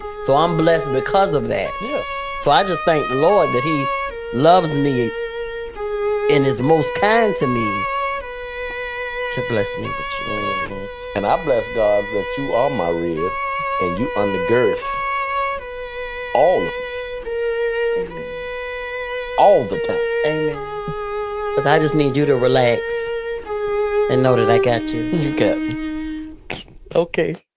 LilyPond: \new Staff \with { instrumentName = "viola" } { \time 4/4 \tempo 4 = 73 gis'2 cis''4 dis''4 | cis''4 ais'2 gis'4 | b'4 cis''4 b'2 | cis''4 b'2. |
cis''4 b'4 cis''4 b'4~ | b'4 ais'4 b'2 | ais'4 gis'2 ais'4~ | ais'8 gis'4 g'8 dis'2 | }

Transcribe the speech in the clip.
So I'm blessed because of that. yeah So I just thank the Lord that He loves me and is most kind to me to bless me with you, baby. Mhm. and i bless god that you are my rib and you undergirth all of me Amen. all the time Amen. Because I just need you to relax. and know that I got you. You got me. Okay.